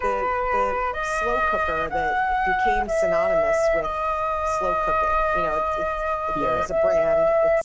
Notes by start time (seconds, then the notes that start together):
0.00 B4
0.93 D#5
1.89 F#5
2.87 E5
3.82 D#5
6.69 E5